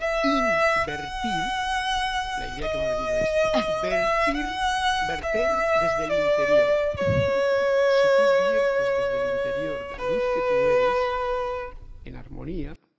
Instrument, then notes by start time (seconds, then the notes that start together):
violin
0.00 E5
0.87 F#5
2.61 D#5
3.90 E5
4.34 F#5
5.22 E5
6.09 D5
6.96 C#5
9.98 B4